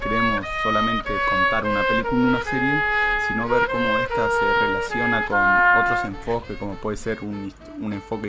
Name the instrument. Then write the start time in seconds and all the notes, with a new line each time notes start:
oboe
0.00 C#5
0.42 D#5
1.04 C#5
1.63 C5
2.03 A#4
2.45 G#4
3.48 A#4
3.67 C5
4.09 A#4
4.89 G#4
5.30 F4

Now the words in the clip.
queremos solamente contar una película una serie, sino ver cómo ésta se relaciona con otros enfoques, como puede ser un, un enfoque